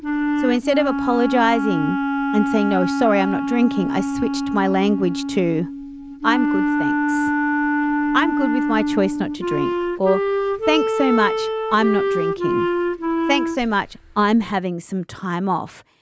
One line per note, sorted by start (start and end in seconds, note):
0.00 0.59 D4
0.62 6.20 C#4
6.20 9.38 D4
9.38 9.97 F4
10.03 10.59 G4
10.59 11.76 A4
11.78 12.37 G4
12.37 12.96 F4
12.98 13.57 E4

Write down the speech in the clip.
So instead of apologizing and saying, no, sorry, I'm not drinking, I switched my language to, I'm good, thanks. I'm good with my choice not to drink. Or, thanks so much, I'm not drinking. Thanks so much, I'm having some time off.